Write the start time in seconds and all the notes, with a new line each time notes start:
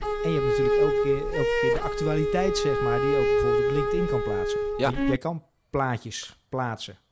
0.02 G#4
1.33 A#4
1.79 G#4
4.95 C#4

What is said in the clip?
en je hebt natuurlijk elke keer, elke keer de actualiteit, zeg maar, die je ook bijvoorbeeld op LinkedIn kan plaatsen. Ja. Jij kan plaatjes plaatsen.